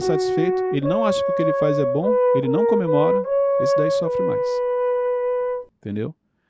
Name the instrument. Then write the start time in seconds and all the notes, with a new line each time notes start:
horn
0.00 F#4
0.82 C#5
2.02 B4
2.44 A#4
2.83 B4
3.24 C#5
4.03 B4